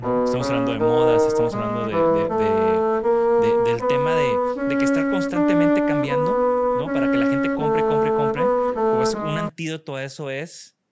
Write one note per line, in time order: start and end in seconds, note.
0.02 0.38 B2
0.38 0.76 C#3
0.78 1.51 D#3
1.51 1.89 G#3
1.90 2.28 E3
2.28 3.02 A3
3.02 3.78 A#3
3.79 4.55 B3
4.55 5.31 C#4
5.33 6.07 D4
6.07 6.83 B3
6.85 7.58 C#4
7.58 8.34 A3
8.35 8.73 B3
8.74 9.12 A3
9.12 9.49 G#3